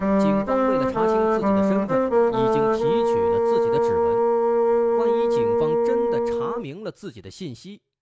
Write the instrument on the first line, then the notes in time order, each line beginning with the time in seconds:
bassoon
0.00 G3
0.46 C4
0.93 A3
1.40 G3
1.87 C4
2.10 A#3
2.31 A3
2.78 A#3